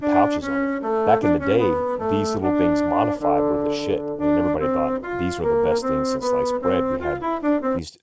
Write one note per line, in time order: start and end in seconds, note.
0.01 0.41 D4
0.41 0.81 C#4
0.81 1.21 A3
1.21 1.39 D4
1.39 1.58 C#4
1.58 1.98 B3
1.98 2.38 A3
2.41 3.19 D4
3.19 4.18 D3
4.18 4.58 D4
4.59 4.99 C4
5.03 5.42 F4
5.42 5.80 A#3
5.80 6.19 C4
6.19 6.59 B3
6.61 6.99 C4
6.99 7.19 F4
7.20 7.40 E4
7.41 7.61 D4
7.61 7.79 C4